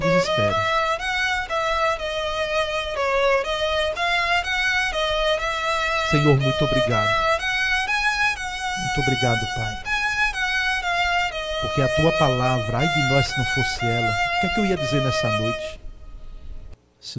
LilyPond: \new Staff \with { instrumentName = "violin" } { \time 4/4 \tempo 4 = 122 cis''8 dis''8 e''4 fis''4 e''4 | dis''2 cis''4 dis''4 | f''4 fis''4 dis''4 e''4~ | e''4 dis''4 e''4 fis''4 |
gis''4 fis''2. | gis''4 fis''4 f''4 dis''4~ | dis''2 f''4 fis''4 | f''2 dis''2 | }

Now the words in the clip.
desespere. Senhor, muito obrigado. Muito obrigado, Pai. Porque a tua palavra, ai de nós se não fosse ela, o que é que eu ia dizer nessa noite? Se